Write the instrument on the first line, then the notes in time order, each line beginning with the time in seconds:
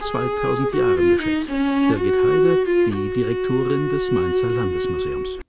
viola
0.00 G#4
0.73 F#4
0.97 F4
1.19 D#4
1.48 C#4
1.95 F#4
2.65 F4
2.93 F#4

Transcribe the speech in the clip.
2000 Jahren geschätzt. Birgit Heide, die Direktorin des Mainzer Landesmuseums.